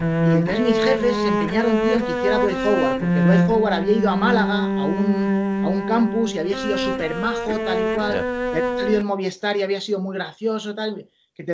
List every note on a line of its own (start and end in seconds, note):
0.00 0.46 E3
0.51 0.98 A3
0.98 1.48 G#3
1.50 1.99 A3
1.99 2.49 B3
2.49 2.99 C4
3.00 3.50 F3
3.51 6.51 G3
6.51 6.99 C4
6.99 7.49 A#3
7.51 7.99 A3
7.99 8.99 B3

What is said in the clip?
Y entonces mis jefes se empeñaron, tío, en que hiciera Dwight Howard, porque Dwight Howard había ido a Málaga, a un, a un campus, y había sido súper majo, tal y cual, y había salido en Movistar y había sido muy gracioso, tal, que te